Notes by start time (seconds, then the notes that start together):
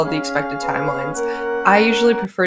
0.00 C#4 G#4 F5
0.59 B3
1.12 A#3 A#4 F#5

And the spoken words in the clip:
of the expected timelines. I usually prefer